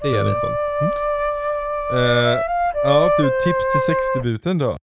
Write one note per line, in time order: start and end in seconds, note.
0.00 2.23 D5
2.23 2.47 E5
2.47 2.72 F5
2.73 3.22 D5
3.22 4.22 C5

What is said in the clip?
Det gör är vi. Mm. Eh, ja, du, tips till sexdebuten då?